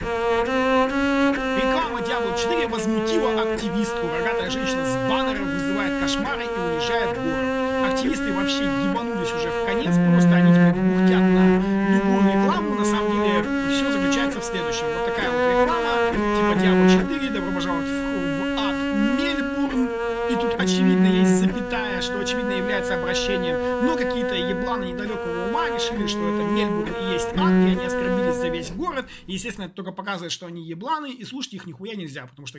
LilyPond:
\new Staff \with { instrumentName = "cello" } { \time 4/4 \tempo 4 = 67 ais8 c'8 cis'8 c'8 ais4 a4 | ais4 c'4 cis'4 ais4 | c'4 cis'4 ais4 f4 | fis4 g4 gis4 cis'4 |
ais4 b8 ais8 gis8 fis8 cis'4~ | cis'2 ais4 fis4 | b1 | ais4 gis4 ais8 fis8 b4 | }